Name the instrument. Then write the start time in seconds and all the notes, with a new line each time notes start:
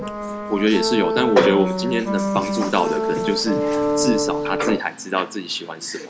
bassoon
0.00 G#3
0.71 A3
1.37 F#3
2.04 G3
2.73 A3
3.44 D3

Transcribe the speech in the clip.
我觉得也是有，但我觉得我们今天能帮助到的，可能就是至少他自己还知道自己喜欢什么。